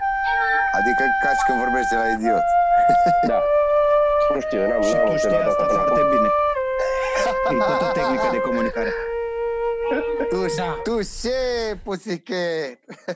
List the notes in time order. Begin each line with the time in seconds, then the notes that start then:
0.00 G5
2.22 F5
3.28 D5
4.38 D#5
5.45 D5
6.54 C5
8.72 A#4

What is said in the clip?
Adică ca și când vorbești la idiot. Da. Nu știu, n-am, și n-am tu știi asta foarte acum. bine. E tot o tehnică de comunicare. Tu, da. tu ce, pusichet?